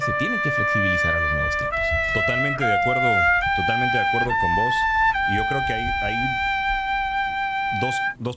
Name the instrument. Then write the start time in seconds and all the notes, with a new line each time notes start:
trumpet
0.00 D5
1.71 E5
2.60 F5
3.41 G5
4.28 A5
5.14 G5